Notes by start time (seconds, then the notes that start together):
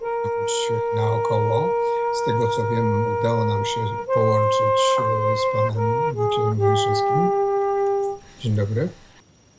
0.00 A#4
4.07 C5
5.75 A#4
6.12 G#4
6.55 G4